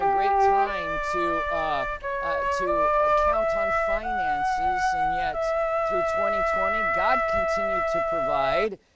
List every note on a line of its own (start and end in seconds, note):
0.00 0.66 G4
0.66 1.99 D5
2.02 2.67 C#5
2.67 3.32 D5
3.32 3.99 E5
4.02 5.33 F#5
5.33 8.66 E5